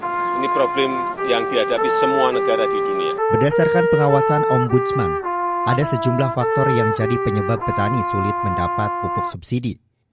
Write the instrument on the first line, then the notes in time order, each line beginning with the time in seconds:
trombone
0.02 F4
1.17 G4
1.76 A4
2.31 G4
3.17 A4
3.50 A#4
4.08 A4
4.69 G4
5.23 F4
5.80 E4
6.39 A4
6.99 G4
7.60 F4